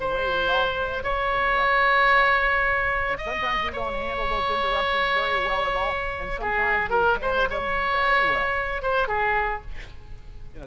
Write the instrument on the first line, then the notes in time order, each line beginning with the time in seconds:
oboe
0.00 C5
1.03 C#5
3.17 D#5
3.72 C#5
6.40 G#4
6.89 A#4
7.21 C5
7.50 C#5
8.82 C5
9.07 G#4